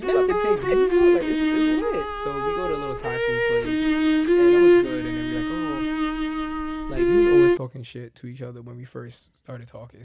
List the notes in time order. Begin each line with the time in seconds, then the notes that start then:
0.02 F#4
0.29 G#4
0.62 F#4
0.89 F4
1.21 D#4
1.81 G#4
3.04 A#4
3.64 D#4
4.26 F4
4.83 D#4
6.96 F4